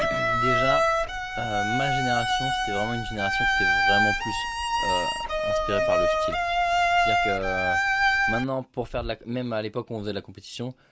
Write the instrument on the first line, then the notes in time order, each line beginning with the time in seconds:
violin
0.00 E5
1.08 F#5
3.17 G5
4.20 A#5
5.29 D#5
6.33 F5
7.42 G5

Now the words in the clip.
déjà, euh, ma génération, c'était vraiment une génération qui était vraiment plus euh, inspirée par le style. C'est-à-dire que maintenant, pour faire de la, même à l'époque où on faisait de la compétition,